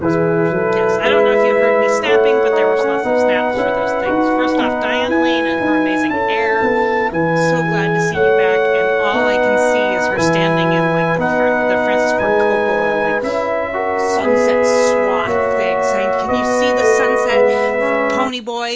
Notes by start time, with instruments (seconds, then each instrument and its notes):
0.00 tuba E3, trombone E4, horn G#4, trumpet B4
0.50 tuba F#3, horn A4
1.01 tuba G#3, horn B4, trumpet E5
2.01 tuba A3, horn C#5, trumpet F#5
2.51 trombone D#4
2.82 trombone C#4
3.03 tuba B3, trombone D#4, horn B4
3.56 tuba C#4, trombone E4
4.05 tuba D#4, trombone F#4
4.58 tuba B3, trombone D#4
5.08 tuba E4, trombone E4, trumpet G#5
5.60 tuba D#4
6.09 tuba C#4, horn A4, trumpet A5
6.61 tuba B3
7.11 tuba E3, horn B4, trumpet G#5
7.64 horn G#4
8.14 tuba A3, horn C#5, trumpet F#5
9.12 tuba B3, trombone D#4, horn B4
10.16 tuba E3, trombone E4, trumpet G#5
11.17 tuba B3, trombone D#4, trumpet F#5
12.18 tuba G#3, trumpet G#5
13.22 tuba C#4, trombone E4, trumpet E5
13.73 trombone F#4, horn A#4
14.22 tuba B3, trombone G#4, horn B4
15.25 tuba A#3, trombone F#4, horn C#5
16.26 tuba B3, horn B4, trumpet D#5
16.79 tuba A3
17.27 tuba G#3, trombone B3, trumpet E5
17.79 trombone C#4